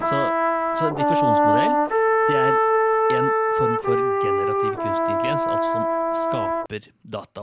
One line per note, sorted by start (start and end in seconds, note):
0.00 0.94 E4
0.97 1.90 D4
1.90 3.80 A4
3.84 4.76 G4
4.76 6.66 E4